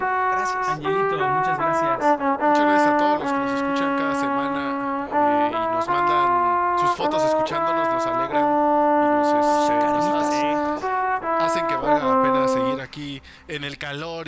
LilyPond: \new Staff \with { instrumentName = "trombone" } { \time 4/4 \tempo 4 = 150 fis'2 g'4 fis'4 | e'4 d'8 cis'8 d'2 | cis'1~ | cis'8. d'4 e'4 f'4~ f'16~ |
f'4. d'16 dis'4 e'4~ e'16~ | e'8. d'2.~ d'16~ | d'2. fis'4 | e'4. d'8 c'2 | }